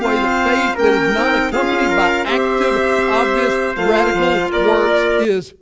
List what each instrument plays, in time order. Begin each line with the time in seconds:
0.00 clarinet C4, bassoon F4, trumpet C5, violin F5
0.75 bassoon A#3, clarinet C#4, trumpet A#4, violin G5
1.13 bassoon C4, clarinet D#4
1.51 bassoon C#4, clarinet F4, trumpet G#4, violin F5
1.88 trumpet A#4
2.24 bassoon C4, clarinet G4, trumpet C5, violin E5
3.75 bassoon A3, clarinet F4, violin F5
4.12 bassoon F3
4.51 bassoon A#3, trumpet A#4, violin D5